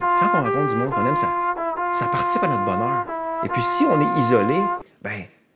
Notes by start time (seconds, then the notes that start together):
0.01 F4
0.44 G4
0.91 F4
1.56 E4
1.76 F4
3.06 E4
3.49 F4